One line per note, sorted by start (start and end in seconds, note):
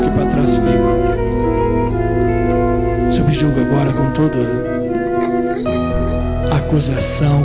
0.00 0.37 F#4
0.41 1.15 F4
1.16 1.90 A#4
1.91 3.35 F4
3.35 4.83 D#4
4.86 5.60 F4